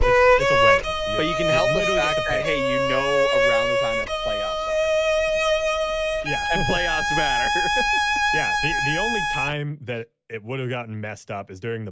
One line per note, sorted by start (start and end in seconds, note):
0.01 0.39 B4
0.39 0.79 C#5
0.83 2.44 D#5
2.44 4.06 C#5
4.07 6.25 D#5
6.25 9.49 G#5